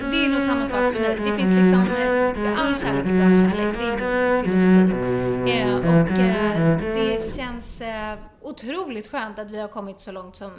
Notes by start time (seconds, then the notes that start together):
0.00 C#4
0.70 B3
0.94 A3
1.17 G#3
1.39 F#3
1.87 B3
2.35 G#3
2.57 C#4
2.83 C#3
3.04 F#3
3.51 G#3
3.74 A#3
3.99 B3
4.44 F#3
4.92 B2
5.82 E3
6.09 F#3
6.32 G#3
6.55 E3
6.81 A3